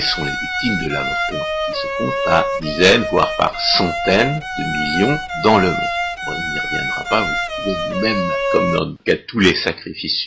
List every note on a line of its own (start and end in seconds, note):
0.00 0.88 F#5
0.89 1.31 F5
1.31 1.73 D#5
1.73 2.61 C#5
2.62 3.51 D#5
3.52 4.40 F5
4.40 5.28 F#5
5.28 6.16 F5
6.16 7.04 F#5
7.04 7.48 F5
7.48 7.92 D#5
7.92 8.80 C#5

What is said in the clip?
sont les victimes de l'avortement, qui se comptent par dizaines, voire par centaines de millions dans le monde. on n'y reviendra pas, vous pouvez vous-même, comme dans le cas de tous les sacrifices